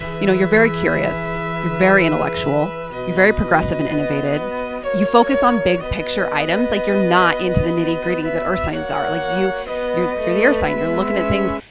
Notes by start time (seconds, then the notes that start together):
0.00 E3 G#4 B4 E5
2.90 B2 F#4 D#5
3.87 B3
4.82 A#3 C#5
5.80 B3 B4 D#5
8.24 E5
8.71 A#3 C#5 F#5
9.66 B3 B4 D#5
10.17 A3
10.64 G#3 B3 E5
11.12 C#4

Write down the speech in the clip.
You know, you're very curious, you're very intellectual, you're very progressive and innovated. You focus on big picture items, like you're not into the nitty gritty that earth signs are. Like you, you're you're the earth sign. You're looking at things